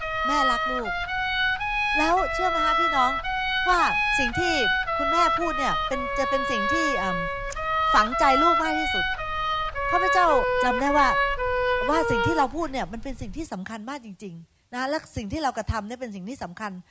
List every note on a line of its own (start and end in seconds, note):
0.00 0.81 D#5
0.84 1.07 F5
1.07 1.58 F#5
1.58 2.13 G#5
2.16 3.23 E5
3.23 3.77 F#5
3.77 4.31 G#5
4.32 4.86 F#5
4.86 5.40 E5
5.40 5.91 D#5
5.91 7.53 C#5
7.55 8.09 D#5
8.11 8.63 E5
8.63 9.17 F#5
9.17 9.71 D#5
9.74 10.27 C#5
10.27 10.81 B4
10.85 11.37 C#5
11.37 11.91 B4
11.92 12.46 A#4